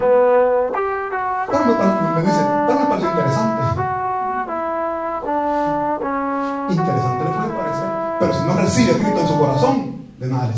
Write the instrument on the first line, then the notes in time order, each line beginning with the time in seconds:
trombone
0.00 B3
0.74 G4
1.11 F#4
1.50 E4
2.24 D4
3.02 E4
3.76 F#4
4.47 E4
5.25 D4
6.01 C#4
6.76 F#4
7.49 E4
9.01 D4